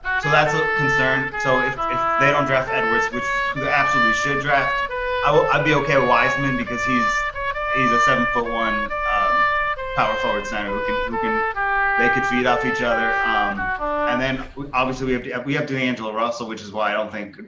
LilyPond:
\new Staff \with { instrumentName = "oboe" } { \time 4/4 \tempo 4 = 135 fis'8 gis'8 a'2 gis'4 | e'2 a'4 cis''4 | d''2 cis''4 b'4 | a'8 b'8 cis''2 d''4~ |
d''8 cis''8 d''2 cis''4 | d''2 c''2 | b'4 a'4 g'2 | a'4 g'4. fis'8 d'4 | }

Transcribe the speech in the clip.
so that's a concern. So if, if they don't draft Edwards, which they absolutely should draft, I will, I'd be okay with Wiseman because he's he's a seven foot one um, power forward center who can who can they could feed off each other. Um, and then obviously we have we have D'Angelo Russell, which is why I don't think